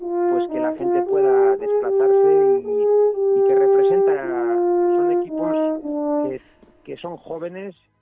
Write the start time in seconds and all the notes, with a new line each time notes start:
0.00 F4
0.49 D#4
0.80 F4
1.06 G4
1.59 G#4
1.82 G4
2.64 G#4
3.13 G4
4.22 F4
5.27 D#4
5.82 D4